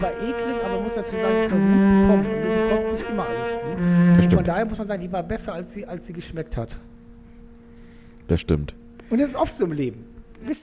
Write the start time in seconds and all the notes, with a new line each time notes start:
0.00 A#3
1.12 A3
1.51 G3
2.23 A3
3.02 A#3
3.76 F3
4.49 A#3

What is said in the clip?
war eklig, aber muss dazu sagen, sie ist mir Wut bekommen. Und mir bekommt nicht immer alles gut. Das und von stimmt. daher muss man sagen, die war besser, als sie, als sie geschmeckt hat. Das stimmt. Und das ist oft so im Leben. Wisst